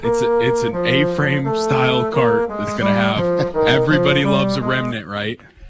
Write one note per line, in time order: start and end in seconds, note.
0.02 0.72 A#3
0.72 1.42 F3
1.43 2.12 A3
2.12 2.47 A#3
2.48 2.80 G#3
2.80 3.15 G3
3.15 3.50 F3
3.53 3.88 D#3
3.88 4.23 F3
4.23 4.58 G3
4.60 4.93 G#3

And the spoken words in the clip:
It's a, it's an A-frame style cart that's going to have everybody loves a remnant, right?